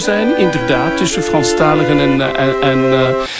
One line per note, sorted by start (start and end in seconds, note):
0.00 0.56 B3
0.00 0.56 D4
0.00 1.09 B4
0.00 1.11 G5
0.58 1.11 C#4
0.58 1.12 E4
1.10 2.20 D4
1.10 2.20 F4
1.10 1.64 A4
1.10 2.20 F5
1.64 2.18 B4
2.20 3.26 C4
2.20 3.26 G4
2.20 3.26 C5
2.20 3.26 E5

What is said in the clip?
zijn, inderdaad, tussen Franstaligen en, en, en,